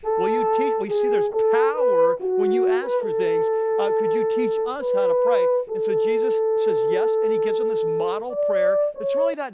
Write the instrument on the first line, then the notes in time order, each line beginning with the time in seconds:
horn
0.03 A4
0.87 G#4
1.32 A4
1.74 B4
2.20 F#4
2.82 B4
3.01 A4
4.79 B4
5.67 A4
8.28 D5
8.94 C#5